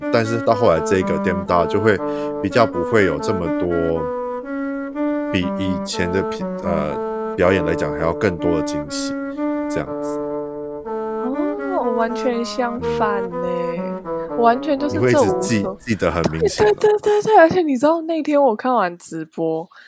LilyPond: \new Staff \with { instrumentName = "bassoon" } { \time 4/4 \tempo 4 = 122 d'8 cis'8 b8 a8 g4 a4 | d4 cis'8 b8 cis'8 a8 d'8 cis'8 | b4 cis'4 d'4 g4 | a4 fis8 g8 a4 d4~ |
d4 d'4 cis'4 d'4 | d2 a4 d'8 cis'8 | b8 a8 gis4 ais4 b4 | fis8 e8 d8 cis8 b,4 e4 | }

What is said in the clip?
但是到后来这个 Damn Doll 就会 比较不会有这么多，比以前的片呃表演来讲还要更多的惊喜，这样子。哦，完全相反呢。嗯完全就是这种记记得很明显，对对对对，而且你知道那天我看完直播，